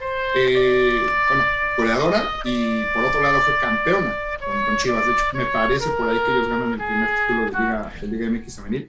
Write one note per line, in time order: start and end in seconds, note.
0.00 0.48 C5
0.53 1.97 D5
1.97 2.45 D#5
2.45 4.38 D5
4.40 4.86 C#5
4.86 5.33 D5
5.33 5.80 C#5
5.80 6.76 A#4
6.79 7.51 G#4
7.52 7.77 F#4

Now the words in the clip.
Eh, bueno, goleadora y por otro lado fue campeona con, con, Chivas. De hecho, me parece por ahí que ellos ganan el primer título de Liga, de Liga MX femenil,